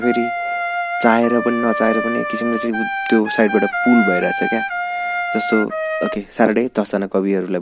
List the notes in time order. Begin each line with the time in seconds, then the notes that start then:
0.00 F5
1.22 D5
2.72 G5
3.24 G#5
3.48 G5
3.72 F5
4.21 G5
4.69 F5
5.69 D#5